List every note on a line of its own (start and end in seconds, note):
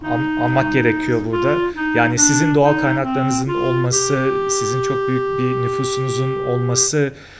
0.01 1.30 D#4
1.30 1.73 F4
1.73 2.14 D#4
2.14 2.57 D4
2.62 3.01 D#4
3.01 3.44 C4
3.45 3.88 F4
3.89 6.91 G4